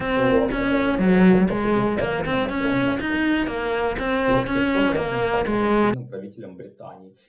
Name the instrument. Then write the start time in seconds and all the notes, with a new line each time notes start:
cello
0.00 C4
0.51 C#4
0.98 F#3
1.49 G#3
1.99 A#3
2.25 C4
2.49 C#4
3.00 D#4
3.46 A#3
3.98 C4
4.47 C#4
4.95 A#3
5.46 G#3